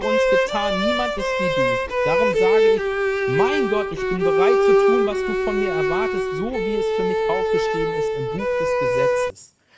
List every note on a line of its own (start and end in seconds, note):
0.01 0.48 C5
0.48 1.17 D5
1.18 1.88 C5
1.89 2.33 B4
2.33 2.77 A4
2.77 3.93 G4
3.96 4.19 F#4
4.19 5.10 G4
5.10 6.50 F#4
6.53 8.38 A4
8.38 9.30 B4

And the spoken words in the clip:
uns getan, niemand ist wie du. Darum sage ich, mein Gott, ich bin bereit zu tun, was du von mir erwartest, so wie es für mich aufgeschrieben ist im Buch des Gesetzes.